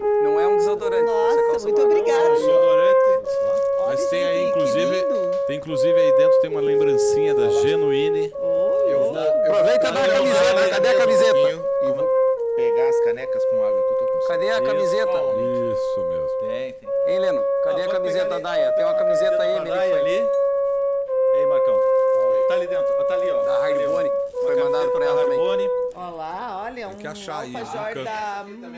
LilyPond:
\new Staff \with { instrumentName = "horn" } { \time 4/4 \tempo 4 = 74 gis'4 ais'4 gis'8 ais'8 c''4 | cis''2. c''4 | gis'2~ gis'16 cis''4 dis''8.~ | dis''16 cis''4 c''4 cis''8 c''8 ais'8.~ |
ais'16 c''2.~ c''8.~ | c''8. cis''2 dis''4~ dis''16~ | dis''16 cis''4.~ cis''16 c''2 | cis''2 b'2 | }